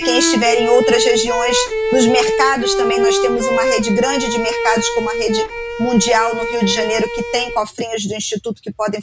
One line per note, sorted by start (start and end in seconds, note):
0.00 0.43 E4
0.43 1.26 A4
1.26 1.68 B4
1.69 2.54 A4
2.58 3.38 G4
3.38 3.80 C5
3.80 5.26 A#4
5.26 5.48 A4
5.49 7.60 A#4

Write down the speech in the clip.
Quem estiver em outras regiões, nos mercados também, nós temos uma rede grande de mercados, como a rede mundial no Rio de Janeiro, que tem cofrinhos do Instituto que podem